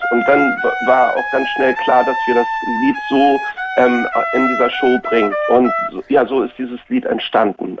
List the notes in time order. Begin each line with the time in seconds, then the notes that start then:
0.00 F5
0.57 F#5
1.16 G#5
1.75 A5
2.93 G#5
3.56 F#5
4.12 E5
4.71 F#5
5.03 E5
5.30 D5
5.63 E5